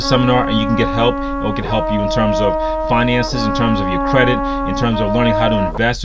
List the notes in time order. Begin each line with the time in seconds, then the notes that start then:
0.00 C#4
1.68 D#4
3.31 C#4
4.90 D#4